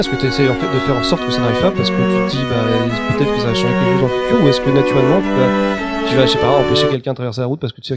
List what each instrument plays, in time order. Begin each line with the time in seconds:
0.00 cello A#3, viola C#4, violin F#4 F#5
0.59 violin E5
1.16 cello B3, viola B3, violin D#5
1.72 cello F#3, viola A#3, violin C#5
2.32 viola B3, cello B3, violin D#5
2.89 cello G#3, violin G#4 E5
3.21 violin D#5
3.46 cello F#3, viola F#4, violin A#4 C#5
4.03 cello B3, violin B4 D#5
4.63 viola D4, violin F#4 B4
4.91 cello A3
5.20 cello G3, violin B4 E5
5.77 cello A3, viola C#4, violin A4
6.35 cello D3, viola F#4, violin D5